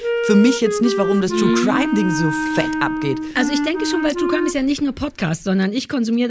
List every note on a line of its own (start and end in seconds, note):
0.00 0.62 A#4
0.62 0.82 G#4
0.82 1.23 G4
1.27 1.66 F4
1.66 3.32 D#4
3.32 3.71 D4
3.71 4.12 D#4
4.12 4.53 F4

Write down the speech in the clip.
für mich jetzt nicht, warum das True mhm. Crime Ding so fett abgeht. Also ich denke schon, weil True Crime ist ja nicht nur Podcast, sondern ich konsumiere